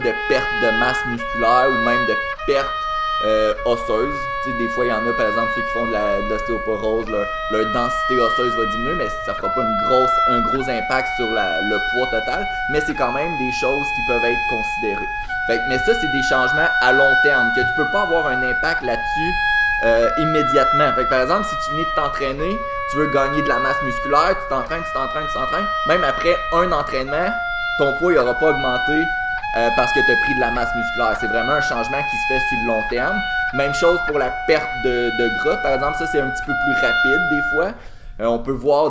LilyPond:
\new Staff \with { instrumentName = "oboe" } { \time 4/4 \tempo 4 = 51 gis'4 cis''4 dis''4 cis''4~ | cis''2 dis''2 | e''4 fis''2 gis''4~ | gis''4 fis''2. |
gis''4 e''4 dis''4 cis''4~ | cis''4 dis''2 f''4 | fis''4 gis''4 f''8 fis''8 gis''4 | fis''8 f''8 fis''2 f''4 | }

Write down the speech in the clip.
de perte de masse musculaire ou même de perte euh, osseuse. Tu sais, des fois, il y en a, par exemple, ceux qui font de la- de l'ostéoporose, leur, leur densité osseuse va diminuer, mais ça fera pas une grosse, un gros impact sur la, le poids total, mais c'est quand même des choses qui peuvent être considérées. Fait mais ça, c'est des changements à long terme, que tu peux pas avoir un impact là-dessus euh, immédiatement. Fait que, par exemple, si tu finis de t'entraîner, tu veux gagner de la masse musculaire, tu t'entraînes, tu t'entraînes, tu t'entraînes, même après un entraînement, ton poids il aura pas augmenté euh, parce que tu as pris de la masse musculaire. C'est vraiment un changement qui se fait sur le long terme. Même chose pour la perte de, de gras. Par exemple, ça c'est un petit peu plus rapide des fois. Euh, on peut voir